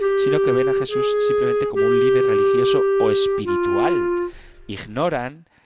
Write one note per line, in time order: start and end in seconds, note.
0.00 0.86 G4
0.88 1.73 G#4
1.73 3.44 G4
3.44 4.29 F4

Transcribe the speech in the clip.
sino que ven a Jesús simplemente como un líder religioso o espiritual. Ignoran